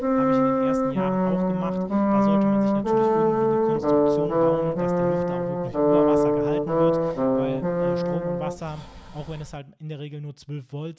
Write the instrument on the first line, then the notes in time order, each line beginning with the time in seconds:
bassoon
0.00 C4
0.94 F#3
1.88 G3
2.83 A3
3.81 D3
4.28 E3
4.74 F3
5.72 D3
6.66 E3
7.14 C3
7.61 F3